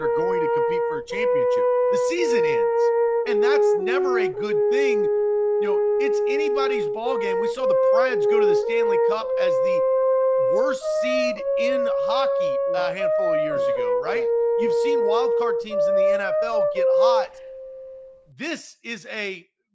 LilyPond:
\new Staff \with { instrumentName = "horn" } { \time 4/4 \tempo 4 = 111 ais'2 b'2 | ais'2 gis'4 fis'4 | gis'1~ | gis'4 ais'4 c''4 gis'4 |
ais'4 c''2. | dis''4 cis''2. | dis''4 cis''8 b'8 ais'2~ | ais'4 d''4 dis''8 d''8 c''4 | }